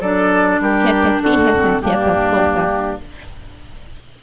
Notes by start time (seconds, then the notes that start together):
0.00 F#3 D4 A4 D5
0.59 G3 G4 A#4
1.22 D3 F#4 A4
1.52 C4
1.81 G2 A#3 D4 G4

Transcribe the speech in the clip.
que te fijes en ciertas cosas.